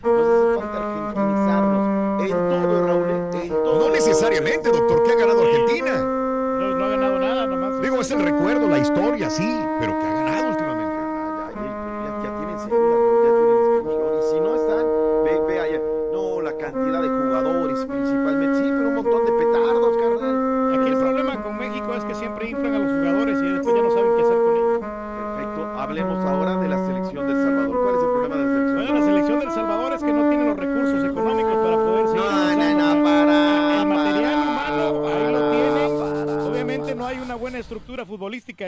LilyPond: \new Staff \with { instrumentName = "bassoon" } { \time 4/4 \tempo 4 = 52 ais8 gis8 g4 f4 dis4 | ais4 c'2 d'4 | dis'2 gis4 ais4 | dis2~ dis8 c'4 cis'8~ |
cis'8 ais4 c'4 gis4 cis'8~ | cis'8 ais4 gis4 fis4 cis'8 | b8 cis'8 d'8 e'8 d'8 cis'8 a4 | d'2 d2 | }